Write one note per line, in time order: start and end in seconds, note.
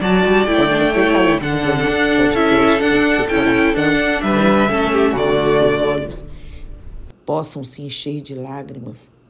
0.00 0.24 F#3
0.00 0.47 F#4
0.00 0.93 D5
0.00 0.45 A5
0.25 0.46 G3
0.45 1.40 A3
0.45 0.69 E4
0.45 1.39 G5
0.69 0.92 D4
0.93 1.40 E4
0.93 1.40 C#5
1.40 1.87 D3
1.40 2.34 D4
1.40 4.23 A4
1.40 2.34 F#5
1.88 2.33 D4
2.33 2.80 C#4
2.33 2.78 E4
2.33 2.80 E5
2.78 3.25 D4
2.78 3.28 D4
2.78 3.27 F#5
3.28 3.73 C#4
3.28 3.75 E4
3.28 3.75 G5
3.73 4.20 D4
3.73 4.69 D4
3.73 4.21 F#5
4.21 4.69 G3
4.21 4.71 B4
4.21 5.15 E5
4.69 5.15 A3
4.69 5.16 C#4
4.69 4.92 A4
4.92 5.12 G4
5.12 6.09 D3
5.12 6.10 A3
5.12 6.06 F#4
5.12 6.11 D5